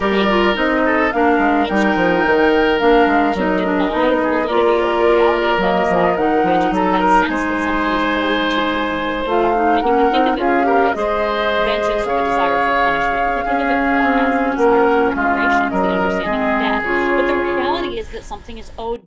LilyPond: <<
  \new Staff \with { instrumentName = "flute" } { \time 4/4 \tempo 4 = 107 d''4 dis''4 f''4 g''4~ | g''4 f''4 dis''2 | d''2 dis''4 fis''4 | ais''4 gis''2.~ |
gis''8 f''4 fis''4 f''4 dis''8~ | dis''4. f''2~ f''8~ | f''2 fis''4 f''4 | dis''2 cis''2 | }
  \new Staff \with { instrumentName = "oboe" } { \time 4/4 ais'4. a'8 ais'2~ | ais'2.~ ais'8 gis'8 | ais'1 | a'8 ais'8 c''2.~ |
c''4. ais'4 gis'8 ais'8 c''8~ | c''4. cis''2~ cis''8 | gis'2 ais'4 f'4 | ais'4 gis'2. | }
  \new Staff \with { instrumentName = "clarinet" } { \time 4/4 g'8 f'8 dis'4 d'4 dis'4~ | dis'4 d'4 dis'8 d'8 dis'4 | f'2 ais4 dis'4~ | dis'1~ |
dis'8 f'8 dis'8 cis'8 dis'8 f'8 g'8 gis'8~ | gis'1 | cis'1~ | cis'4 c'4 f'2 | }
  \new Staff \with { instrumentName = "bassoon" } { \time 4/4 g4 c'4 ais8 gis8 g8 f8 | dis4 ais8 gis8 fis4 b4 | ais2 fis8 f8 dis8 f8 | fis4 gis2.~ |
gis8 a4 ais8 c'8 cis'4 gis8~ | gis4. cis2~ cis8 | cis'4 c'4 ais4 gis4 | fis4 gis4 cis2 | }
>>